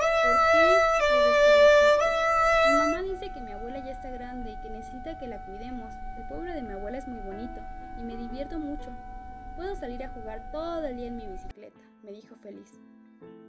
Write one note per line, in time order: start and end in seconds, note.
0.00 1.00 E5
1.00 2.00 D5
2.00 3.00 E5
3.00 11.50 F#5